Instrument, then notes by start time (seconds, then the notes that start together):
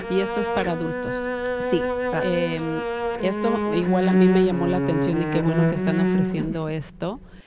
cello
0.00 A#3
0.66 B3
2.57 A#3
3.19 G#3
3.86 F#3
4.50 C#3
5.12 D#3
5.43 E3
5.74 F#3